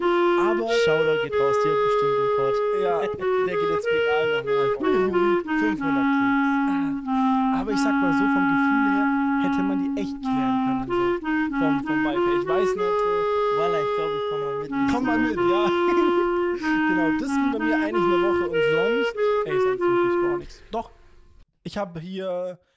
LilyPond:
\new Staff \with { instrumentName = "clarinet" } { \time 4/4 \tempo 4 = 94 f'4 ais'4 gis'2~ | gis'4 fis'8 gis'8 ais'4 gis'8 fis'8 | f'8 dis'8 cis'2 c'4 | cis'1 |
c'4 f'8 dis'8 cis'8 dis'8 f'8 fis'8 | gis'2. cis'8 dis'8 | f'2 dis'4 cis'8 dis'8 | f'4 ais'4 gis'8 fis'8 f'4 | }